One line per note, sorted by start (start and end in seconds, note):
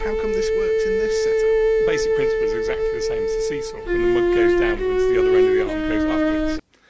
0.00 3.86 A4
3.86 4.77 F4
4.78 5.66 F#4
5.66 6.57 D#4